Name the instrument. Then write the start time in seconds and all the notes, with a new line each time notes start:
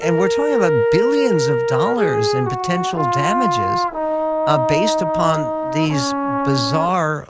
trombone
0.00 A#4
1.97 G#4
2.45 F#4
2.96 F4
3.92 D#4
5.91 C#4